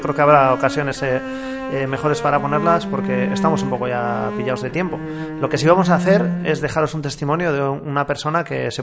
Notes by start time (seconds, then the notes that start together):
0.00 C#4
0.95 C4
1.87 A#3
2.35 G#3
2.81 G3
3.75 G#3
4.72 D#3
5.63 F3